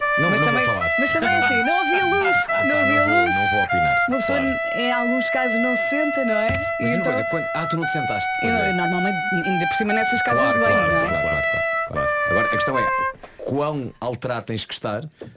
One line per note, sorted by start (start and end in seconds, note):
0.00 0.79 D5
0.79 1.20 E5
1.23 1.64 F#5
1.65 2.24 G5
2.24 2.44 F5
2.48 3.07 E5
3.07 3.26 F5
3.26 3.67 G5
3.68 4.09 F5
4.11 7.81 E5
7.81 9.43 F#5
9.43 9.84 G5
9.87 10.28 F#5
10.28 11.07 D5
11.07 11.89 E5
11.95 12.73 D5
12.73 13.15 C5